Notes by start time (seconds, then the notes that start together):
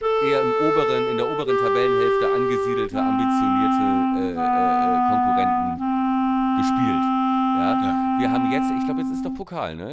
0.01 A4
1.45 G4
2.90 C4
4.33 B3
5.76 C4